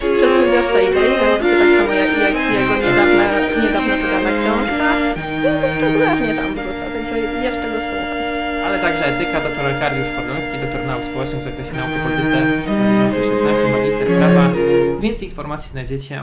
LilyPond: <<
  \new Staff \with { instrumentName = "violin" } { \time 4/4 \tempo 4 = 128 cis''2 dis''4 f''4 | g''4 gis''8 g''8 f''4 g''4~ | g''4 f''2 g''4~ | g''2 f''2~ |
f''1~ | f''1~ | f''4 g''2 dis''4 | c''2 cis''4 ais'4 | }
  \new Staff \with { instrumentName = "violin" } { \time 4/4 gis'4 ais'4 c''4 ais'4~ | ais'4 c''4. ais'4. | c''2 ais'2~ | ais'1~ |
ais'1~ | ais'1~ | ais'1 | gis'1 | }
  \new Staff \with { instrumentName = "viola" } { \time 4/4 f'4. fis'4 gis'8 f'4 | dis'2 f'4 dis'4~ | dis'2 d'4 dis'4~ | dis'2 d'2~ |
d'1~ | d'1~ | d'4 dis'2.~ | dis'2 cis'8 dis'8 f'4 | }
  \new Staff \with { instrumentName = "cello" } { \time 4/4 cis'8 c'8 ais4 c'4 d'4 | dis'8 d'8 c'4 d'4 dis'8 d'8 | c'8 ais8 gis4 ais4 dis4~ | dis2 ais2~ |
ais1~ | ais1~ | ais4 dis2 g4 | gis2 f4 cis4 | }
>>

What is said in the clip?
Przedsiębiorca idei nazywa się tak samo jak, jak jego niedawno, niedawno wydana książka i dość regularnie tam wrzuca, także jeszcze go słuchać. Ale także etyka dr Arkadiusz Fordoński, doktor nauk społecznych w zakresie nauk o polityce 2016, magister prawa Więcej informacji znajdziecie